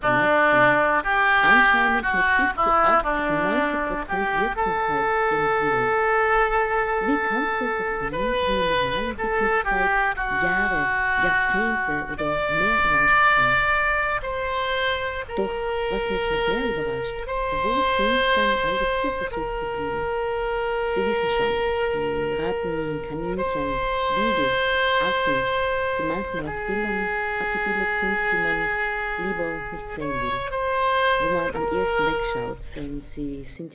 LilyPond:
\new Staff \with { instrumentName = "oboe" } { \time 4/4 \tempo 4 = 59 d'4 g'4 fis'8 e'8 d'4 | g'8 a'2.~ a'8 | b'4 a'8 g'8 fis'2 | d''2 c''4 ais'4~ |
ais'4 c''2 ais'4~ | ais'2. c''4~ | c''2 gis'2~ | gis'4. cis''8 c''4 ais'4 | }